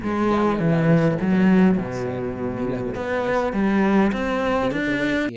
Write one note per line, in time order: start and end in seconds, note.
0.03 0.59 G#3
0.59 1.18 E3
1.20 1.78 F#3
1.78 2.94 B2
2.94 3.52 B3
3.52 4.11 G3
4.12 4.71 C4
4.71 5.29 D4